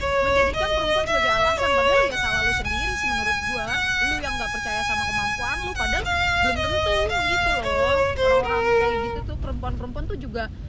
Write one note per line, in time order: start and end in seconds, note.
0.00 0.53 C#5
0.53 1.06 D#5
1.06 1.57 E5
1.57 2.10 C#5
2.11 2.63 F#5
2.64 3.67 G#5
3.67 4.19 F#5
4.23 5.75 G#5
5.75 6.01 F#5
6.05 6.55 F5
6.55 7.08 D#5
7.09 7.62 F5
7.63 8.16 C#5
8.16 8.42 C5
8.43 9.22 A#4